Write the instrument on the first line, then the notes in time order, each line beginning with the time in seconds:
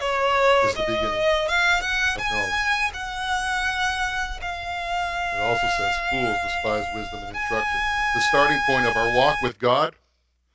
violin
0.00 C#5
0.75 D#5
1.48 F5
1.81 F#5
2.18 G#5
2.93 F#5
4.41 F5
7.33 G#5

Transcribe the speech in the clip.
is the beginning of knowledge. It also says fools despise wisdom and instruction. The starting point of our walk with God,